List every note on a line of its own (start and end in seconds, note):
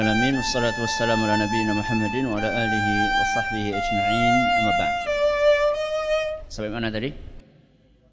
0.00 0.32 G5
0.32 2.34 A5
2.37 3.71 G5
3.71 5.06 F5
5.06 5.73 D5
5.73 6.40 D#5